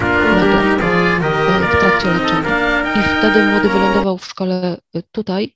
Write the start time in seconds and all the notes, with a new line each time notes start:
0.00 A#3 D4 F4 A#4
0.23 A3
0.39 G3 G4
0.58 D#4
0.79 F3 F4 G#4 D5
1.20 D#3 G4 A#4 D#5
1.61 A#3 F4 D5
2.02 C4 D#4 D#5
2.22 A4
2.43 A#3 D4 A#4 F5
2.84 D#4 G5
3.64 A#3 C#4 A#5